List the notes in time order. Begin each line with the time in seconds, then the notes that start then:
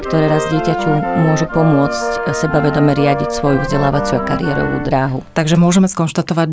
0.00 C4 G4 C5 D#5
0.25 A#3
0.51 A3 F4 F5
0.76 G3 A#4
0.99 F3 C4 A4
1.24 D#5
1.47 A#2 A#3 F4 D5
1.99 A#3
2.21 D#5
2.45 A3 C4 F5
2.68 D#5
2.94 A#3 D5
3.44 E3 G4 C5
3.68 F#3 A3 A4
3.91 G3 A#3 D4 A#4
4.15 C4 E4
4.40 D3 D4 F#4 A4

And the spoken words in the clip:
ktoré raz dieťaťu môžu pomôcť sebavedome riadiť svoju vzdelávaciu a kariérovú dráhu. Takže môžeme skonštatovať,